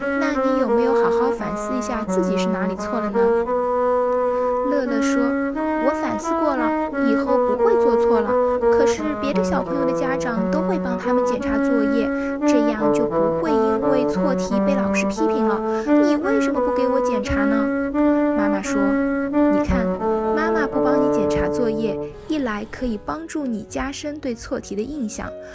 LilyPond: \new Staff \with { instrumentName = "bassoon" } { \time 4/4 \tempo 4 = 87 cis'8 c'8 ais4 gis4 fis4 | gis8 ais8 b2 cis'4 | dis'4 e'8 dis'8 cis'8 b8 ais4 | b8 ais8 gis8 fis8 e4 fis4 |
b8 cis'4. d'8 d8 e8 a8 | d8 fis8 g4 a4 d'8 cis'8 | b4 cis'4 d'4 cis'4 | d'8 fis8 a4 d2 | }